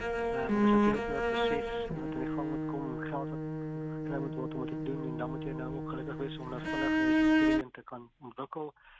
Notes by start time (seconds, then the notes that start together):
0.00 A#3
0.48 G#3
0.94 A#3
1.90 D#3
6.65 D#4